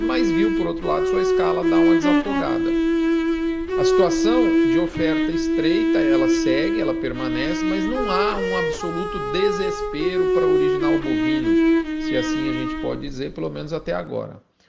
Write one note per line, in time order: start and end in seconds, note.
0.00 0.81 E4
0.83 1.62 F#4
1.62 2.02 E4
2.02 2.22 D4
2.25 2.45 C#4
2.45 3.67 E4
3.68 4.07 F#4
4.07 4.89 E4
4.94 5.31 D#4
5.31 7.14 E4
7.14 7.94 D#4
7.94 8.35 G#4
8.37 8.77 A#4
8.79 9.99 G#4
9.99 10.80 F#4
10.80 11.00 E4
11.02 11.43 D#4
11.43 11.83 E4
11.83 13.06 D#4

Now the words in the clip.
mas viu, por outro lado, sua escala dar uma desafogada. A situação de oferta estreita, ela segue, ela permanece, mas não há um absoluto desespero para o original bovino, se assim a gente pode dizer, pelo menos até agora.